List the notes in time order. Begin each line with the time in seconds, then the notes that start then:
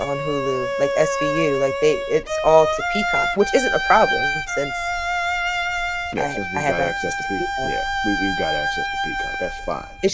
0.00 C#5
2.26 D#5
2.79 F5
3.39 G5
4.46 F5
6.15 G5